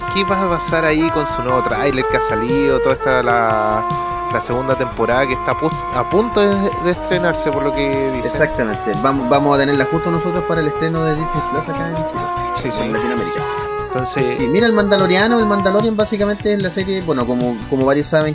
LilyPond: \new Staff \with { instrumentName = "trombone" } { \time 4/4 \tempo 4 = 121 f'2 e'4 f'8 g'8 | a'4 ais'4 a'8 g'8 f'4~ | f'4 e'4 f'2~ | f'2 dis'2~ |
dis'4. fis'4 dis'4 gis'8~ | gis'2 fis'8 f'4 cis'8 | dis'8 f'4 dis'8 gis'2 | fis'8 gis'8 ais'4 gis'8. fis'16 f'4 | }